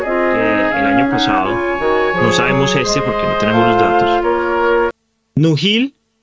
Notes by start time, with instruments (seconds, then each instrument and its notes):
0.00 bassoon C4, clarinet F4, oboe G#4, flute D#5
0.36 clarinet D#4
0.71 bassoon C#4, clarinet C#4, flute F5
1.07 clarinet D#4, flute F#5
1.42 bassoon C#3, clarinet F4, oboe C#5, flute G#5
1.78 bassoon D#3, clarinet F#4
2.12 bassoon F3, clarinet G#4
2.47 bassoon F#3
2.82 bassoon G#3, oboe C5, flute D#5
3.50 bassoon A3, clarinet F4, flute F5
4.22 bassoon A#3, oboe A#4, flute C#5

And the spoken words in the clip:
que el año pasado, no sabemos este porque no tenemos los datos, Nugil